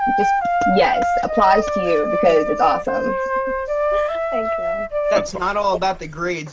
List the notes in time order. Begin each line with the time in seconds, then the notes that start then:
0.00 G5
0.40 F5
0.86 G5
0.93 F5
1.26 D#5
1.62 D5
2.86 C5
3.67 D5
4.08 E5
4.90 D5